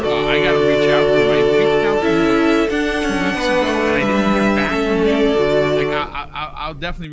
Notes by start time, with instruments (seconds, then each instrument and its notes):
0.00 cello D3, viola F#4, violin A4 D5
2.01 cello C#4, viola E4, violin E5
2.69 cello D4, viola D4, violin F#5
3.02 cello C#4
3.34 cello B3, violin B4
3.67 cello A3
3.99 cello G3, violin E5
4.68 cello A3, viola C#4, violin A4
5.04 violin D5
5.34 cello D3, viola F#4